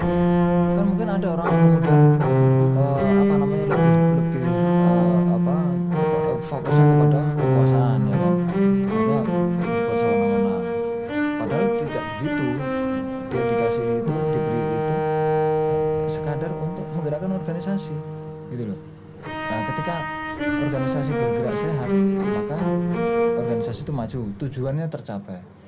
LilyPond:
\new Staff \with { instrumentName = "double bass" } { \time 4/4 \tempo 4 = 81 f2 e8 d8 c4 | g4 e4 f2 | dis4 d4 c4 f8 g8 | a8 f8 ais2 d'8 ais8 |
dis'8 d'8 c'4 ais4 dis4~ | dis1~ | dis2 dis'4. d'8 | c'8 ais8 gis8 g8 gis8 f8 ais4 | }